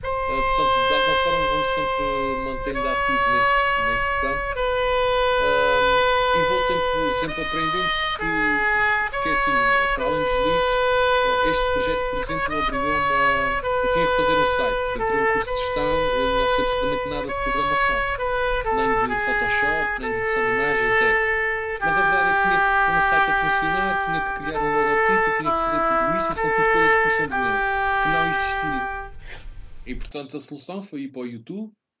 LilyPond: \new Staff \with { instrumentName = "oboe" } { \time 4/4 \tempo 4 = 66 c''2. cis''4~ | cis''4 b'2. | dis''4 gis'4 cis''4 b'4~ | b'4. cis''16 dis''16 cis''4 b'4~ |
b'8 a'8 b'2 cis''4 | b'8 a'8 gis'4 a'2 | g'2. a'4 | e'4 a'4 g'2 | }